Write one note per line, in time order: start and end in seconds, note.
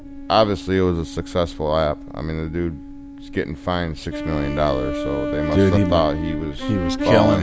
0.00 4.10 C#4
4.10 6.56 D4
6.59 6.99 C4
6.99 7.39 D4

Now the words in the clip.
obviously it was a successful app. I mean, the dude's getting fined six million dollars, so they must Dude, have he- thought he was He was killing